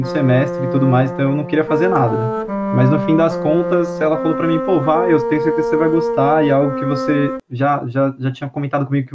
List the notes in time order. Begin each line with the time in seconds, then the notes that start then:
0.00 F3
1.66 A#3
2.04 A3
2.46 G3
3.27 F3
4.11 C4
4.92 A#3
6.59 C4